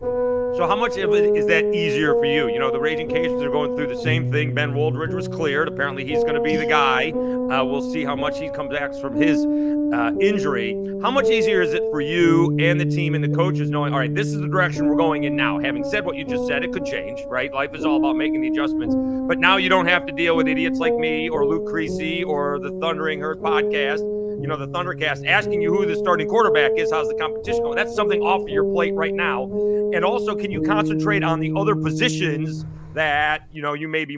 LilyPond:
\new Staff \with { instrumentName = "tuba" } { \time 4/4 \tempo 4 = 59 b4 gis4 ais4 b4 | b,4 fis4 ais4 b4 | cis'4 d'4 g4 a4 | d2~ d8 d'4 cis'8 |
b8 cis'4 dis'4 c'4 cis'8 | c'8 ais8 gis8 fis4. gis4 | cis4 gis4 a4 ais8 gis8 | g4 gis4 dis2 | }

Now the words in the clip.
So, how much is that easier for you? You know, the Raging Cajuns are going through the same thing. Ben Wooldridge was cleared. Apparently, he's going to be the guy. Uh, we'll see how much he comes back from his uh, injury. How much easier is it for you and the team and the coaches knowing, all right, this is the direction we're going in now? Having said what you just said, it could change, right? Life is all about making the adjustments. But now you don't have to deal with idiots like me or Luke Creasy or the Thundering Herd podcast, you know, the Thundercast asking you who the starting quarterback is. How's the competition going? That's something off of your plate right now. And also, can you concentrate on the other positions that, you know, you may be